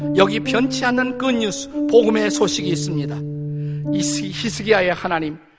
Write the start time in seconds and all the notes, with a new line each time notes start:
0.00 D4
0.45 C4
0.87 B3
1.29 C#4
1.72 D4
2.58 D3
3.85 D4